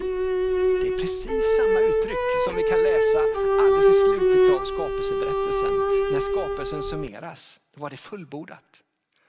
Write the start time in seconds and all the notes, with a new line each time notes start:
0.00 F#4
1.27 A4
2.09 B4
2.52 A4
3.34 G4
4.17 F#4
4.56 G4